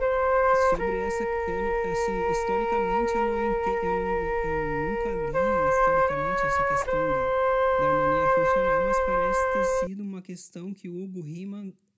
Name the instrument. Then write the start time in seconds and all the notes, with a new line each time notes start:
flute
0.00 C5
0.78 A#4
5.33 C5
6.08 C#5
6.86 C5